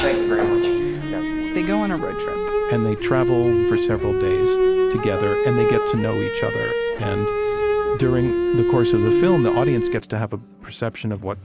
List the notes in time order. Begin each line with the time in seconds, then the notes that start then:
0.00 F4
0.99 D#4
1.98 G#4
3.00 F4
3.99 F#4
4.98 G#4
5.97 A#4
7.00 G#4
7.99 F4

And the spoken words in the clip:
Thank you very much. Now, They go on a road trip. And they travel for several days together and they get to know each other. And during the course of the film, the audience gets to have a perception of what